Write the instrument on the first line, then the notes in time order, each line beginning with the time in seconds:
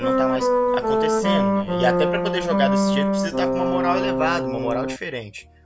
bassoon
0.00 C4
0.37 B3
0.81 A3
1.21 G3
1.66 F3
2.48 G3
3.30 C3